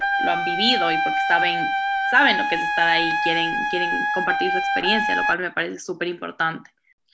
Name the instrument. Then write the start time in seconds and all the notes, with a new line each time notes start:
trumpet
0.00 G5
2.14 G#5
4.28 G5
4.83 G#5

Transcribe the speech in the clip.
lo han vivido y porque saben saben lo que es estar ahí, quieren, quieren compartir su experiencia, lo cual me parece súper importante.